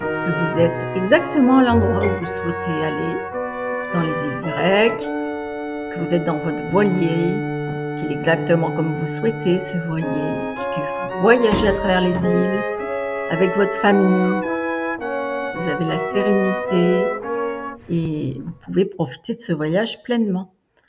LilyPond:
<<
  \new Staff \with { instrumentName = "trumpet" } { \time 4/4 \tempo 4 = 108 ais'4 gis'2 fis'4 | cis''2 d''2 | e''4 fis''2.~ | fis''1~ |
fis''2 gis''2 | ais''2 dis''4 e''4~ | e''4 fis''4 gis''4 fis''4~ | fis''8 e''8 dis''4 e''4 cis''4 | }
  \new Staff \with { instrumentName = "horn" } { \time 4/4 fis'2 f'4 cis'4 | ais'2 b'2 | a'1~ | a'1~ |
a'2 gis'4 cis''4~ | cis''2 c''4 cis''4~ | cis''4 b'2 cis''4 | b'8 ais'8 b'2 ais'4 | }
  \new Staff \with { instrumentName = "trombone" } { \time 4/4 dis'2 cis'8 b8 ais4 | fis'2. g'4 | e'4 d'2.~ | d'1~ |
d'2 dis'4 f'4 | fis'8 f'8 dis'4 gis'2 | a'4 fis'4 e'4 cis'4 | fis'2 b4 cis'4 | }
  \new Staff \with { instrumentName = "tuba" } { \time 4/4 dis8 cis8 b,4 cis4 fis,4 | fis2 b2 | cis'4 d'2. | d1~ |
d4 cis'4 c'4 cis'4 | fis4 g4 gis4 cis'4~ | cis'4 dis'4 e'4 ais4 | fis4 b4 gis4 ais4 | }
>>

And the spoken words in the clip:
que vous êtes exactement à l'endroit où vous souhaitez aller, dans les îles grecques, que vous êtes dans votre voilier, qu'il est exactement comme vous souhaitez ce voilier, et puis que vous voyagez à travers les îles avec votre famille, vous avez la sérénité et vous pouvez profiter de ce voyage pleinement.